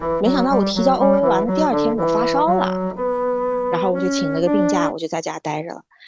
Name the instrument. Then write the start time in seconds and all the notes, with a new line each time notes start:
bassoon
0.00 E3
0.24 F#3
0.49 G3
0.74 F#3
0.99 G3
1.20 E3
1.46 F#3
1.70 D3
1.96 E3
2.45 F#3
2.95 B3
3.92 C#4
4.45 D4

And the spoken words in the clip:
没想到我提交 OA 完的第二天我发烧了。然后我就请了个病假，我就在家待着了。